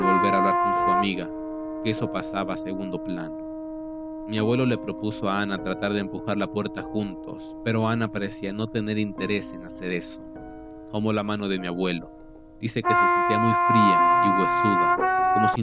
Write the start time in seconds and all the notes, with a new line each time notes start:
0.00 F4
1.06 D#4
12.84 F4
15.00 F#4